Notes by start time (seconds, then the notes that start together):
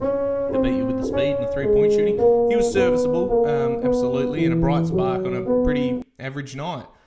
0.00 C#4
0.52 C4
1.12 C#4
1.62 G#3
2.18 A#3
2.75 B3
3.29 A#3
3.82 B3
4.36 E3
4.92 F#3
5.46 B3